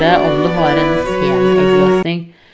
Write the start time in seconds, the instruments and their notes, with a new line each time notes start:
0.00 cello B3, viola D4, violin F#4 D5
0.55 viola E4, violin B4
1.04 cello F#3, viola F#4, violin C#5
1.55 violin A#4